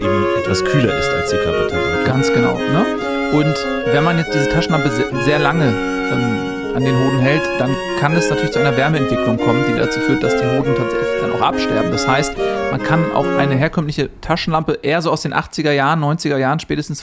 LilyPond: <<
  \new Staff \with { instrumentName = "violin" } { \time 4/4 \tempo 4 = 141 cis''4. dis''8 f''4 dis''4 | f''4 fis''4 dis''4 f''4~ | f''4 fis''2 f''8 fis''8 | gis''4 fis''2. |
ais''4 gis''4 ais''4 gis''8 fis''8 | f''8 fis''8 dis''4 f''4 fis''4 | f''8 dis''8 cis''2 dis''4 | f''4 dis''8 cis''8 c''4 cis''4 | }
  \new Staff \with { instrumentName = "clarinet" } { \time 4/4 gis'4 ais'8 c''8 cis''4 c''8 ais'8 | gis'4 ais'4 gis'2 | cis''2 c''4 gis'4 | cis''8 b'8 ais'2. |
cis''2. c''4 | cis''4 dis''4 ais'2 | c''4 ais'2 gis'4~ | gis'4 ais'4 gis'2 | }
  \new Staff \with { instrumentName = "clarinet" } { \time 4/4 f'4 fis'4 gis'4. fis'8 | f'8 dis'8 cis'4 dis'4 cis'4 | gis'4 ais'4 dis'4 cis'8 dis'8 | f'4 cis'2. |
fis'4 f'4 fis'8 f'8 dis'4 | ais'4 gis'8 fis'8 f'4 dis'4 | c'4 f'4 fis'4 dis'4 | cis'4 ais4 dis'4 cis'4 | }
  \new Staff \with { instrumentName = "tuba" } { \time 4/4 cis'4 fis4 cis4 gis4 | cis'8 c'8 ais4 c'4 cis'4~ | cis'8 c'8 ais4 gis4 cis'4 | cis4 fis2~ fis8 gis8 |
ais8. c'16 cis'4 fis4 gis4 | ais4 c'4 d'4 dis'4 | a4 ais2 c'4 | cis'4 g4 gis4 f4 | }
>>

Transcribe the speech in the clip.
eben etwas kühler ist als die Körpertemperatur. Ganz genau. Ne? Und wenn man jetzt diese Taschenlampe se- sehr lange ähm, an den Hoden hält, dann kann es natürlich zu einer Wärmeentwicklung kommen, die dazu führt, dass die Hoden tatsächlich dann auch absterben. Das heißt, man kann auch eine herkömmliche Taschenlampe eher so aus den 80er Jahren, 90er Jahren, spätestens